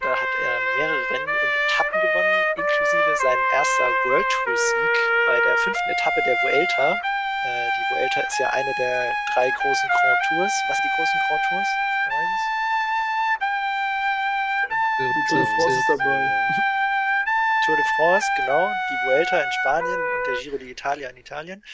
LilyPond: \new Staff \with { instrumentName = "trumpet" } { \time 4/4 \tempo 4 = 94 c''2 d''4 dis''4 | d''4 c''2 ais'4~ | ais'4 f''2 g''4~ | g''4 gis''2 g''8 f''8 |
g''2. a''4~ | a''4 g''2 a''4~ | a''4 g''2 a''4~ | a''8 g''8 fis''2 b'4 | }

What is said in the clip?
Da hat er mehrere Rennen und Etappen gewonnen, inklusive sein erster World Tour Sieg bei der fünften Etappe der Vuelta. Äh, die Vuelta ist ja eine der drei großen Grand Tours. Was sind die großen Grand Tours? Wer weiß es? Die Tour de France ist dabei. Tour de France, genau. Die Vuelta in Spanien und der Giro d'Italia in Italien.